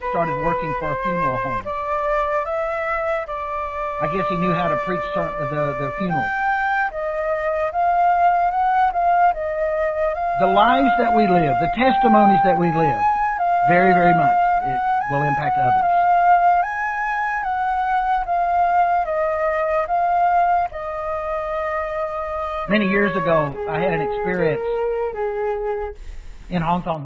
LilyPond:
\new Staff \with { instrumentName = "flute" } { \time 4/4 \tempo 4 = 74 b'4 c''4 d''4 e''4 | d''2.~ d''8 g''8~ | g''8 dis''4 f''4 fis''8 f''8 dis''8~ | dis''8 f''2 g''4 gis''8~ |
gis''8 f''4. fis''8 gis''8 fis''8 f''8~ | f''8 gis''4 fis''4 f''4 dis''8~ | dis''8 f''4 dis''2~ dis''8 | cis''4 gis'4 ais'4 gis'4 | }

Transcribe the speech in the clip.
Started working for a funeral home. I guess he knew how to preach the, the funerals. The lives that we live, the testimonies that we live, very, very much will impact others. Many years ago, I had an experience in Hong Kong